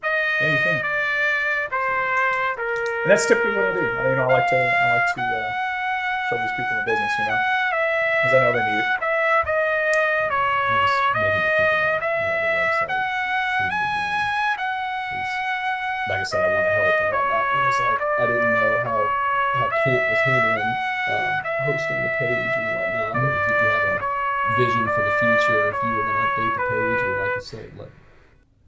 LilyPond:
\new Staff \with { instrumentName = "trumpet" } { \time 4/4 \tempo 4 = 70 dis''4 d''4 c''4 ais'4~ | ais'4 f''4 fis''2 | gis''8 fis''8 e''4 fis''8 e''8 dis''4 | cis''4 dis''4 e''4 fis''4 |
gis''4 fis''2 dis''4 | cis''4 d''4 cis''4 e''4 | fis''4 e''2 d''4 | cis''4 d''4 cis''4 b'4 | }